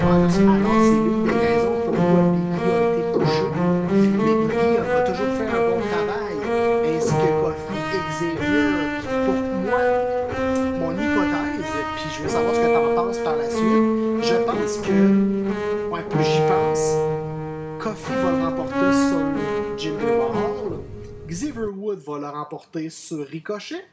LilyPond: \new Staff \with { instrumentName = "double bass" } { \time 4/4 \tempo 4 = 93 f8 g8 a4 ais4 f4 | ais4 dis8 f8 g8 a8 ais8 b8 | c'8 ais8 gis4 ais4 dis4 | dis'4 d'4 c'4 b4 |
c'4 d'4 dis'4 ais4~ | ais4 a4 ais8 gis8 g4 | gis4 dis2. | c'4 cis'4 gis4 ais8 gis8 | }